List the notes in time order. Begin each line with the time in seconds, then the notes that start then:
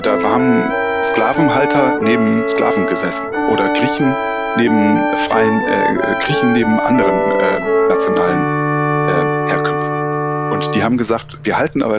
0.00 C4 E4 A4 E5
0.37 F#5
0.68 C#4 A#4 G5
1.32 D4 A4 F#5
2.00 A3 C#4 E5
3.32 D4 F#5
3.98 C#4 E4 G5
4.61 D4 F#5
4.95 G5
5.29 A3 C#4 A5
5.59 B3 D4
5.94 C#4 E4 G5
6.28 A3 C#4
6.59 D4 F#5
6.93 G3 B4 E5
7.62 A3 C#4 A4
7.91 D5
8.26 D3 F#4